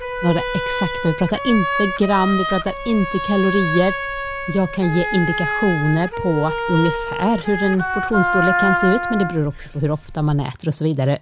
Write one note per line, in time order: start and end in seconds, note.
0.00 1.32 B4
1.33 1.99 C#5
2.01 2.65 D#5
2.65 4.79 C#5
4.80 6.11 G#4
6.11 7.43 A#4
7.43 7.76 G#4
7.78 8.11 F#4
8.11 9.43 F4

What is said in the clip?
Några exakta, vi pratar inte gram, vi pratar inte kalorier. Jag kan ge indikationer på ungefär hur en portionsstorlek kan se ut, men det beror också på hur ofta man äter och så vidare.